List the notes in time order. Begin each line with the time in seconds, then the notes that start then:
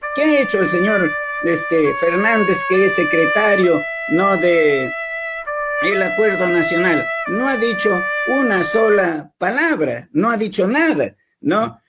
0.02 D5
1.84 C#5
2.73 D5
3.62 E5
5.45 D5
5.91 E5
7.25 D5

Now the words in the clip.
¿Qué ha hecho el señor este, Fernández, que es secretario, no, de, el acuerdo nacional. No ha dicho una sola palabra, no ha dicho nada, ¿no?